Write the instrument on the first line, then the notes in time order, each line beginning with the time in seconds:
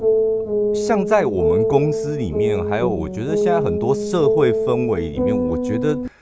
tuba
0.00 A3
0.45 G#3
1.37 A3
2.32 G#3
2.80 F#3
3.27 G#3
4.21 A3
5.16 B3